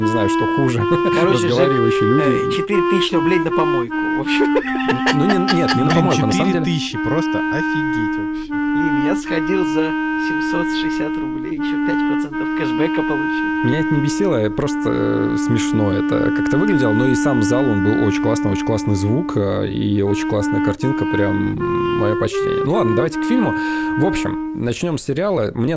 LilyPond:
\new Staff \with { instrumentName = "clarinet" } { \time 4/4 \tempo 4 = 78 e'4 f'4 g'4. f'8 | e'8 f'8 dis'8 d'8 c'2~ | c'4 dis'2 d'4 | dis'2. d'4 |
dis'2. d'4~ | d'1~ | d'2 dis'8 d'8 dis'4 | f'4 g'8 f'8 dis'2 | }